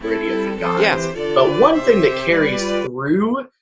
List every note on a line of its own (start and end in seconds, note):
0.00 0.29 A3
0.00 1.13 C4
0.00 0.56 E4
0.00 0.59 A4
0.29 0.58 G3
0.56 0.86 F3
0.56 0.84 A4
0.56 1.15 C5
0.86 1.15 E3
0.86 1.14 G4
1.13 1.71 D3
1.13 1.71 F4
1.13 1.43 A4
1.13 1.72 D5
1.46 1.73 B4
1.71 2.29 C3
1.71 2.58 G4
1.71 2.30 C5
1.71 2.30 E5
2.29 2.86 G3
2.29 2.87 B4
2.29 2.87 D5
2.58 2.87 F4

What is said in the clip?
gritty of the gods, Yeah. but one thing that carries through